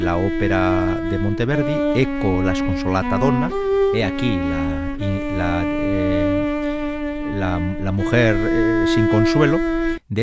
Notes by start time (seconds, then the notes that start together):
0.00 E4
1.50 D4
2.00 C#4
3.00 B3
3.50 G4
4.00 C#4
4.98 D4
7.98 E4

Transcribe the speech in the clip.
la ópera de Monteverdi, Eco la sconsolata donna, he aquí la, la, eh, la, la mujer eh, sin consuelo, de